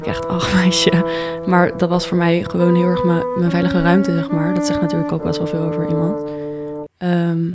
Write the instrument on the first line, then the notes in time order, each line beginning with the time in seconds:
bassoon
0.00 E3
2.56 B3
3.44 C#4
4.27 D4
5.17 D3